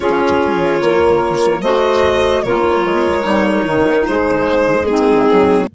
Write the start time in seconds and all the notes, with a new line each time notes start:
0.00 C#4 F4 G#4 C#5
0.81 A#3 A#4
1.61 A3 F#4 C5 D#5
2.42 A#3 F4 A#4 C#5
2.84 G#3
3.22 G3 D#4
3.66 D#3
4.06 G#3 G#4 C5
4.85 C4 D#4 G#4
5.31 F#3